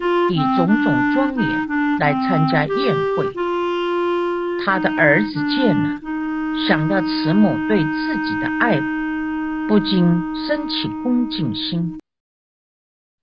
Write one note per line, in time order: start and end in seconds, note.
0.00 0.33 F4
0.34 0.66 C4
0.66 1.33 D4
1.33 1.67 D#4
1.67 2.00 D4
2.01 2.66 C4
2.66 3.32 G4
3.34 4.67 F4
4.68 5.32 D#4
5.32 5.98 D4
6.01 12.00 D#4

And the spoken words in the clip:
以种种庄严来参加宴会。他的儿子见了，想到慈母对自己的爱护，不禁升起恭敬心。